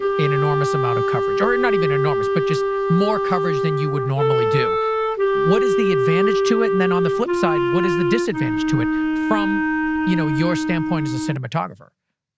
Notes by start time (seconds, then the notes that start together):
0.00 G4
4.16 A4
5.17 G4
7.25 F4
8.30 D#4